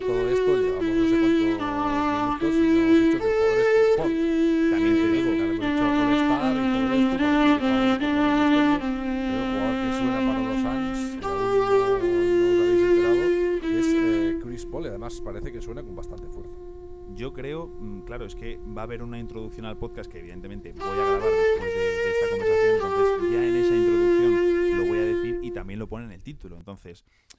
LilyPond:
\new Staff \with { instrumentName = "viola" } { \time 4/4 \tempo 4 = 75 fis'4 e'4 d'4 e'4 | a'4 e'2 d'4 | c'4 d'8 c'8 d'4 c'4~ | c'2 g'4 f'4~ |
f'4 e'4 f'2~ | f'1~ | f'2 g'8 a'8 ais'4 | a'8 g'8 f'2. | }